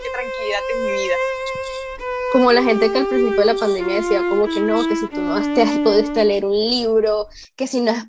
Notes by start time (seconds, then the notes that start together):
0.00 C5
1.99 B4
2.49 G4
3.78 F4
4.44 E4
5.10 D4